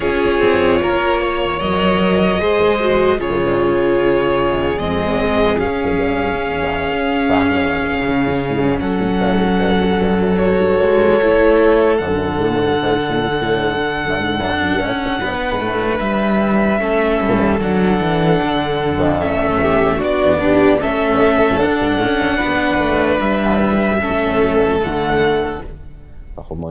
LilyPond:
<<
  \new Staff \with { instrumentName = "violin" } { \time 4/4 \tempo 4 = 75 cis''2 dis''2 | cis''2 dis''4 f''4~ | f''2. fis''4~ | fis''4 cis''2 fis''4~ |
fis''1 | e''2 fis''2 | e''4 d''4 e''4 fis''4~ | fis''4 e''2 fis''4 | }
  \new Staff \with { instrumentName = "violin" } { \time 4/4 gis'4 ais'8 cis''4. c''4 | gis'1~ | gis'2. a'4~ | a'1~ |
a'2. b'4~ | b'4 a'2.~ | a'8 g'8 fis'8 d'8 a'2 | b'2 a'2 | }
  \new Staff \with { instrumentName = "viola" } { \time 4/4 f'2 ais'4 gis'8 fis'8 | f'2 c'4 cis'4~ | cis'1~ | cis'4 fis'4 e'4 d'4~ |
d'1~ | d'4 cis'4 d'2 | cis'4 d'8 g'8 cis'4 d'4~ | d'2 cis'4 a4 | }
  \new Staff \with { instrumentName = "cello" } { \time 4/4 cis'8 c'8 ais4 fis4 gis4 | cis2 gis4 cis'4~ | cis'2 cis4 fis4~ | fis4. gis8 a4 d4~ |
d2 d'8 cis'8 b8 a8 | g4 a8 g8 fis8 e8 d4 | a4 b4 a4 d'8 cis'8 | b8 a8 g4 a4 d4 | }
>>